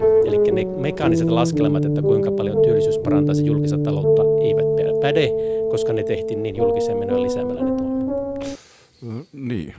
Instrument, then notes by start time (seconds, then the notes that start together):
tuba
0.00 A3
0.25 G#3
0.50 F#3
1.02 E3
1.52 D3
2.02 G3
2.53 A3
3.04 D3
4.01 A3
6.58 A#3
7.07 B3
7.59 C4
8.07 C#4